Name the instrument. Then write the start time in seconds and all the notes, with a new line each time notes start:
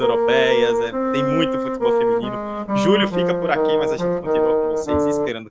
bassoon
0.00 A#3
0.91 C4
1.79 A#3
2.21 G#3
2.67 G3
3.10 F3
3.53 D#3
3.97 F3
4.24 D#3
4.84 D3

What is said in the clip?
europeias, é, tem muito futebol feminino. Julho fica por aqui, mas a gente continua com vocês esperando